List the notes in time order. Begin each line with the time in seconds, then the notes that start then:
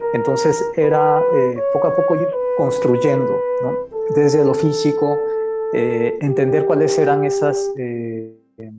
0.00 A#4
0.80 B4
1.55 C#5
2.32 B4
3.91 A4
6.24 G4